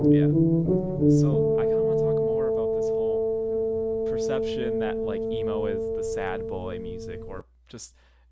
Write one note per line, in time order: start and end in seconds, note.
0.00 0.31 D3
0.31 0.64 E3
0.67 0.98 F#3
0.98 1.31 D3
1.31 7.41 A3